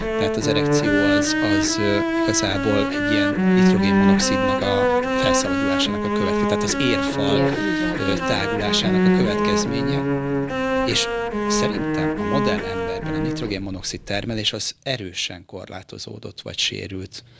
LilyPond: \new Staff \with { instrumentName = "cello" } { \time 4/4 \tempo 4 = 143 a4 d4 d'4 dis'4 | e'2 cis'4 d'4 | fis4 g4 c'4 b4 | c'4 cis'4 gis2 |
cis'4 cis4 dis'4 cis'8 c'8 | ais8 gis8 fis4 gis4 cis4~ | cis4 c'4 ais4 gis4 | dis4 gis4 ais4 dis4 | }